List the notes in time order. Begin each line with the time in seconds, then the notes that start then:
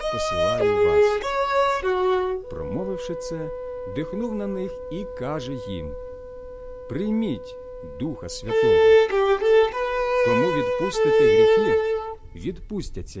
0.00 D#5
0.60 G#4
1.21 C#5
1.82 F#4
2.43 B4
8.48 A4
9.10 G4
9.40 A4
9.72 B4
10.92 A4